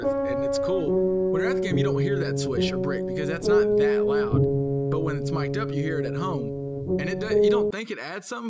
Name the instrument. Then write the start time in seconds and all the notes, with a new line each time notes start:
tuba
0.01 C#4
0.86 F#3
1.70 C#3
2.55 F#3
3.42 G#3
4.32 C#3
6.86 F#3
7.28 G#3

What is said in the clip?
it's, and it's cool. When you're at the game, you don't hear that swish or brick because that's not that loud. But when it's mic'd up, you hear it at home, and it do, you don't think it adds something.